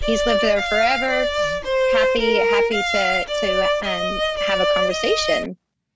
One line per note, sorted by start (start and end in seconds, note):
0.01 0.56 D5
0.56 1.08 F5
1.08 1.62 D5
1.64 2.18 C5
2.18 2.71 A#4
2.71 3.26 F5
3.27 3.82 D5
3.83 4.36 D#5
4.36 4.90 D5
4.90 5.44 D#5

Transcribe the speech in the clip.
He's lived there forever. Mm-hmm. Happy, happy to to um, have a conversation.